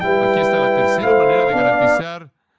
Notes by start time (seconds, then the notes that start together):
0.00 G3 E4 B4 G5
1.02 A3 C5 F5
1.50 B3 D4 D5